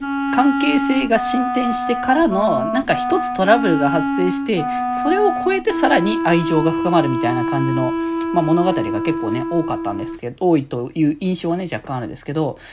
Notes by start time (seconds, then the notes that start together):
0.00 C#4
1.11 B3
2.27 A3
2.85 B3
3.41 C#4
4.52 B3
5.64 E4